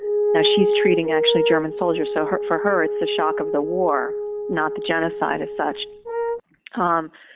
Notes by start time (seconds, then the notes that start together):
0.00 G#4
1.02 A#4
1.67 G#4
6.05 A#4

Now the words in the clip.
Now she's treating actually German soldiers, so her, for her it's the shock of the war, not the genocide as such. Um,